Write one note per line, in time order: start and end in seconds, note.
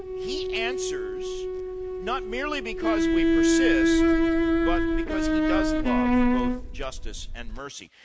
0.00 2.81 F#4
2.81 5.06 E4
5.08 5.83 D#4
5.83 6.58 B3